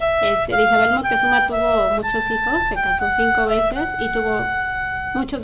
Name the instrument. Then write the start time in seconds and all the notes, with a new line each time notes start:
clarinet
0.00 E5
0.50 F5
1.02 G5
1.50 E5
2.01 A5
2.75 G5
2.99 F#5
3.47 E5
3.74 F#5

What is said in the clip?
este, de Isabel Moctezuma tuvo muchos hijos, se casó cinco veces y tuvo muchos